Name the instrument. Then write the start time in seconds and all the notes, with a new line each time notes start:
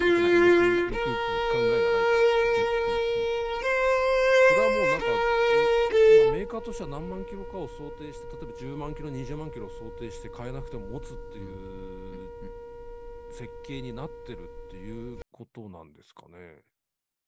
violin
0.00 F4
0.93 A#4
3.62 C5
5.00 A#4
5.91 A4
6.36 A#4